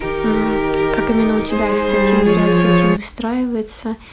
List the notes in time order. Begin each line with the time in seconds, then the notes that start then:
0.00 D#3 D#4 G4 A#4
1.48 G#3 G#4 C5
1.89 G3
2.24 F3 F4 C#5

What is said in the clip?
как именно у тебя ассоциативный ряд с этим выстраивается.